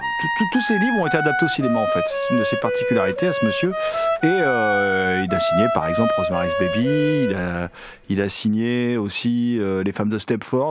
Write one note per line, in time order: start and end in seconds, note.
0.00 0.52 A#5
0.52 1.03 G#5
1.03 1.56 F#5
1.59 2.10 D#5
2.10 2.62 C#5
2.62 3.15 B4
3.15 3.68 C#5
3.69 3.92 D#5
3.92 4.18 E5
4.20 5.25 F#5
5.28 5.78 E5
5.78 6.30 D#5
6.30 6.83 C#5
6.83 7.36 B4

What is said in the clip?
tous ses livres ont été adaptés au cinéma en fait. C'est une de ses particularités à ce monsieur. Et euh, il a signé par exemple Rosemary's Baby, il a, il a signé aussi euh, Les femmes de Stepford.